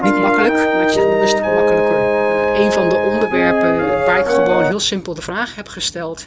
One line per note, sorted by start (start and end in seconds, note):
0.00 0.44 D4
0.00 0.47 F4
0.00 1.43 A#4
0.00 0.47 F5
0.44 0.91 D#4
0.44 3.30 D#4
0.44 0.95 G5
0.94 1.41 G3
0.94 1.42 A#5
1.42 3.31 G#3
1.42 3.32 C5
1.42 3.78 G#5
3.30 3.78 C4
3.30 4.25 G#4
3.30 3.80 D#5
3.78 4.25 C#4
3.78 4.72 C#5
3.78 4.25 F5
4.25 4.72 A#3
4.25 4.49 C#4
4.25 4.72 F#5
4.49 4.72 D#4